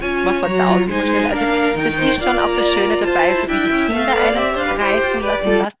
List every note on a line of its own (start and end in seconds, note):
0.00 0.44 C#4
0.00 0.43 F4
0.00 0.87 C#5
0.00 0.43 G#5
0.43 0.87 F#3
0.43 0.66 F#4
0.43 0.87 A#5
0.67 0.89 F4
0.87 1.30 G#3
0.87 1.31 D#4
0.87 1.29 C5
0.87 1.33 G#5
1.29 1.74 A#3
1.29 1.74 D4
1.29 1.94 A#4
1.36 1.77 F5
1.74 2.16 D#3
1.74 2.18 D#4
1.74 2.20 G5
1.96 2.18 C5
2.16 3.03 A#3
2.16 3.48 F4
2.16 3.05 D5
2.16 2.39 F5
2.39 3.03 A#5
3.03 3.26 F4
3.03 3.48 C5
3.03 3.47 A5
3.26 3.48 E4
3.47 3.69 D4
3.47 3.91 E4
3.47 4.13 E5
3.47 3.91 G5
3.70 3.91 C#4
3.91 4.13 A3
3.91 4.34 A4
3.91 4.36 F5
4.13 4.34 B3
4.13 4.54 D5
4.34 4.54 C4
4.34 5.42 G4
4.34 4.57 E5
4.54 4.76 D4
4.54 4.65 C5
4.54 4.78 F5
4.66 4.77 B4
4.78 5.00 E4
4.78 5.21 C5
4.78 5.22 G5
5.01 5.20 F4
5.20 5.42 G4
5.20 5.43 B4
5.20 5.65 D5
5.42 5.64 G3
5.42 5.65 F4
5.42 5.65 A4